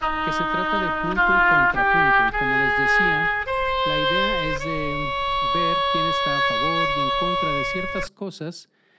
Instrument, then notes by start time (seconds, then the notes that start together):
oboe
0.01 D#4
1.15 F4
1.75 G4
2.32 G#4
3.46 C5
4.59 C#5